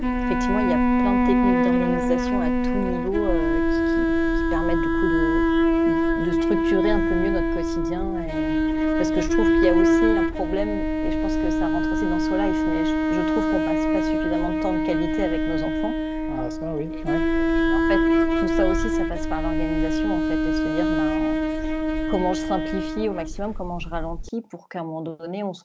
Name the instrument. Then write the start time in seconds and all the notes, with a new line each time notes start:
viola
0.00 B3
3.12 E4
8.27 D#4
9.28 E4
10.34 D#4
17.05 E4
19.13 D#4